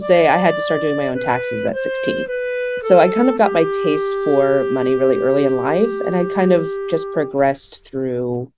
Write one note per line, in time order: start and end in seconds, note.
0.00 1.13 D5
1.13 1.70 B4
1.72 2.27 C5
2.27 2.82 B4
2.82 3.39 A4
3.40 7.37 G4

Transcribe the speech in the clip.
say, I had to start doing my own taxes at 16 so I kind of got my taste for money really early in life, and I kind of just progressed through